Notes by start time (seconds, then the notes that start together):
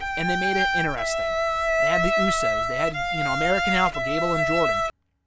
0.00 G5
0.96 E5
2.93 F5
3.93 E5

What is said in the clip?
and they made it interesting. They had the Usos. They had, you know, American Alpha, Gable and Jordan.